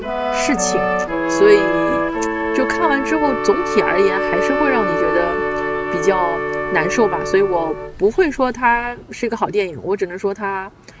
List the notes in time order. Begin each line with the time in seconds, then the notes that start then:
0.00 G#3 B3 B4 E5
0.54 F#3 A4 D5
1.06 E3 E4 G#4 C#5
1.57 D5
2.12 A3 A4 C#5
3.17 D3 F#4 D5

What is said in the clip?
事情，所以。就看完之后，总体而言还是会让你觉得比较难受吧，所以我不会说它是一个好电影，我只能说它